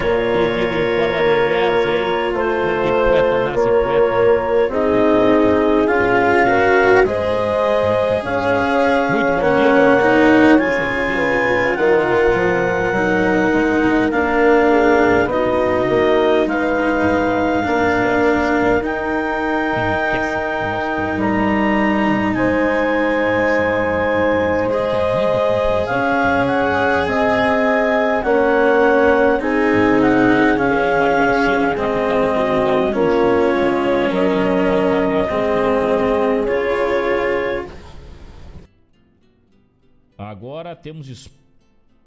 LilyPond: <<
  \new Staff \with { instrumentName = "clarinet" } { \time 4/4 \tempo 4 = 51 cis''2 c''4 cis''4 | dis''4 f''4 dis''4 f''4 | fis''4 gis''4 fis''2 | f''4 dis''4 f''2 |
g''2 ais''4 gis''4~ | gis''4 dis''4 f''8 fis''8 gis''4 | fis''4 gis''8 fis''8 f''4 dis''4 | cis''4 dis''2 cis''4 | }
  \new Staff \with { instrumentName = "horn" } { \time 4/4 ais'2 c''4 ais'4 | gis'4. ais'8 c''4 cis''4~ | cis''4. b'8 ais'2~ | ais'8 gis'8 fis'4 b'4 ais'4~ |
ais'2. c''4~ | c''2 cis''4 dis''4 | cis''4 gis'2~ gis'8 fis'8 | f'4 ais'4 gis'2 | }
  \new Staff \with { instrumentName = "cello" } { \time 4/4 f'1 | dis'4 f'8 fis'8 gis'2 | cis'8 dis'8 f'2 dis'4 | d'4 dis'2 d'4 |
dis'1~ | dis'4 gis'2. | cis'4 dis'4 cis'4 c'4 | cis'2 c'4 f'4 | }
  \new Staff \with { instrumentName = "bassoon" } { \time 4/4 ais,4 ais4 a4 ais4 | c'4 cis'4 gis4 cis'4 | ais4 cis4 dis8 f8 fis8 gis8 | ais4 b8 ais8 gis4 ais4 |
dis'2 g4 gis4~ | gis2 cis'4 c'4 | ais4 c'4 cis'4 gis4 | ais8 gis8 fis4 gis4 cis4 | }
>>